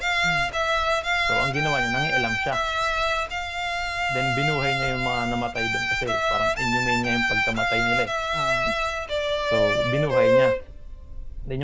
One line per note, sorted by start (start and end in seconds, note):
0.00 0.50 F5
0.52 1.03 E5
1.03 1.53 F5
1.53 2.52 G5
2.52 3.27 E5
3.30 5.54 F5
5.54 6.05 G5
6.07 6.56 E5
6.56 7.03 A5
7.03 7.54 G5
7.56 8.06 F5
8.06 9.07 E5
9.09 10.09 D5
10.09 10.60 C5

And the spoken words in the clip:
Mm. So, ang ginawa niya, nangialam siya. Then, binuhay niya yung mga namatay doon kasi parang inhumane nga yung pagkamatay nila eh. Ah, So, binuhay niya. Then,